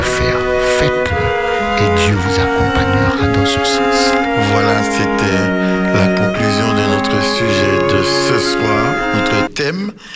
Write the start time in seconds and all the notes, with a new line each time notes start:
0.00 B3 F#4 B4 D#5
1.08 A#3 G#4 F5
1.58 G#3
2.12 A#3 C#4 A#4 F#5
2.65 C4
3.18 C#4 G#4 F5
3.70 C4
4.23 A#3 A#4
4.77 G#3
5.28 F#3 D#5
6.33 G#3 C4 G#4
6.86 C#5
7.36 C#3 F4
8.41 C#4 F5
8.99 C4 D#4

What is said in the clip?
faire. Faites-le et Dieu vous accompagnera dans ce sens. Voilà, c'était la conclusion de notre sujet de ce soir, notre thème